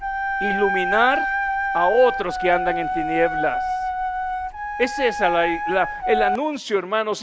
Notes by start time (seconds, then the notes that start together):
0.00 G5
2.25 F#5
4.52 G#5
6.00 F#5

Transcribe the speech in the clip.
iluminar a otros que andan en tinieblas. Ese es el anuncio, hermanos.